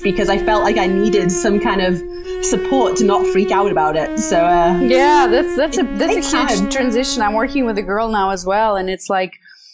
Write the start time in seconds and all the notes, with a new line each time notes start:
0.00 F4
2.22 F#4
3.94 D#4
4.49 F4
5.62 C#4